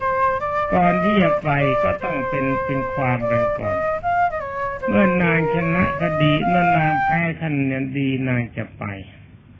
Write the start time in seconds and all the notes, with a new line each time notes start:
0.00 C5
0.40 D5
0.82 D#5
1.20 D5
1.43 D#5 F5
1.59 D5
1.99 C5
3.19 D5
3.60 D#5
4.02 F5
4.30 D#5
4.39 C#5
4.81 C5
5.22 A#4
5.60 C#5
5.99 D#5
6.40 F5
6.78 G5